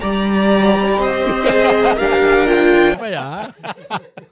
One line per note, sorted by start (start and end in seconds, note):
0.00 0.97 G3
0.00 1.48 G4
0.00 0.99 D5
0.00 0.98 A#5
0.97 1.96 C4
0.97 1.93 C5
0.97 1.98 D#5
1.48 1.97 G#4
1.93 2.94 D4
1.93 2.46 G4
1.93 2.92 A#4
1.93 2.47 F5
2.46 2.94 F4
2.46 2.94 G5